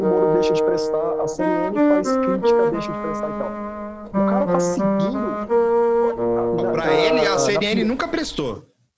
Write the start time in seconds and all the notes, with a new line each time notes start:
0.00 D#3
1.37 D#4
1.74 D4
2.03 C4
2.41 A#3
2.71 G#3
4.12 G3
4.45 F3
4.77 G3
5.12 G#3
5.48 A#3
6.15 A#2
6.83 D#3